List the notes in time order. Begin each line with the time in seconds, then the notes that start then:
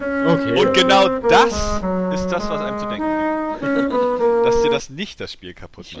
0.00 C#4
0.61 C4
1.22 A#3
1.50 G#3
1.81 F#3
2.37 G#3
2.97 D#4
3.60 C#4
3.89 B3
4.18 A#3